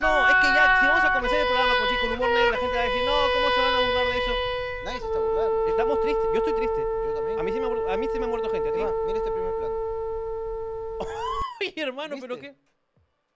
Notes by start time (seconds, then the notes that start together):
0.01 F#4
1.22 B4
2.21 A#4
2.53 B4
5.00 A4